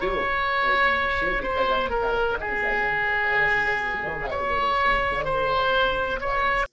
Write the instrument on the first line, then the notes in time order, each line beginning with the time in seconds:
oboe
0.00 C#5
1.42 C5
1.89 A#4
2.40 G#4
4.30 C#5
5.24 C5
6.20 C#5